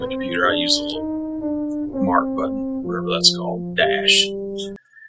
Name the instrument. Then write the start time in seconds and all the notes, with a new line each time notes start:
tuba
0.00 C4
0.48 D4
0.94 D#4
1.41 D4
1.92 C4
2.83 F3
3.81 G3